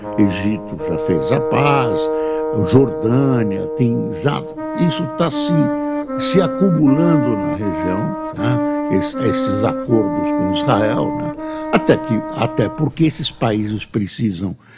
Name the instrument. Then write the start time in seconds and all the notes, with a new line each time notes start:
bassoon
0.00 G#2
0.77 D#3
4.55 D#4
5.30 D4
6.06 C4
6.84 D4
7.58 D#4
8.35 D4
9.11 C4
9.87 D4
11.35 D#4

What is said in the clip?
Egito já fez a paz, Jordânia tem já isso está se se acumulando na região, né? Es, esses acordos com Israel, né? até que até porque esses países precisam